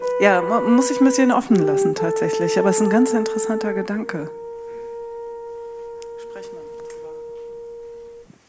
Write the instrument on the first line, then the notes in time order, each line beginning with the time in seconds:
horn
0.00 B4
1.49 G4
1.96 A4
3.91 A#4